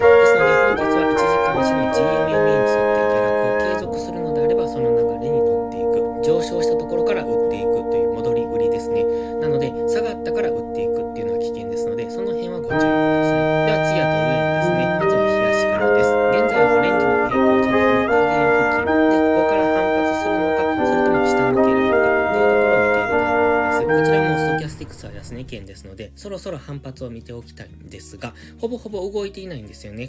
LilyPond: <<
  \new Staff \with { instrumentName = "trumpet" } { \time 4/4 \tempo 4 = 78 f''4 g''2 gis''4~ | gis''4 f''2.~ | f''1~ | f''1~ |
f''8 g''2. dis''8~ | dis''8 f''2 dis''4 f''8~ | f''8 g''2. f''8 | dis''8 f''2~ f''8 g''4 | }
  \new Staff \with { instrumentName = "horn" } { \time 4/4 cis''8 c''8 ais'4 dis''8 cis''8 c''4~ | c''4 ais'2.~ | ais'1~ | ais'1~ |
ais'1~ | ais'8 c''4 ais'8 gis'8 g'8 c''8 ais'8~ | ais'2~ ais'16 gis'16 ais'8 g'4~ | g'4 c''4 ais'2 | }
  \new Staff \with { instrumentName = "trombone" } { \time 4/4 ais'8 gis'8 g'8 f'8 dis'2~ | dis'4 d'2.~ | d'1~ | d'1~ |
d'8 dis'2.~ dis'8~ | dis'4. d'4 dis'8 gis'8 d'8~ | d'8 dis'2~ dis'8 d'4 | dis'2 d'4 ais4 | }
  \new Staff \with { instrumentName = "tuba" } { \time 4/4 ais4 dis'8 cis'8 c'8 ais8 gis4~ | gis4 ais2.~ | ais1~ | ais1~ |
ais8 dis2~ dis8 f8 g8~ | g8 gis4 ais4 c'4 ais8~ | ais8 dis'2~ dis'8 b4 | c'8 ais8 gis4 ais4 dis4 | }
>>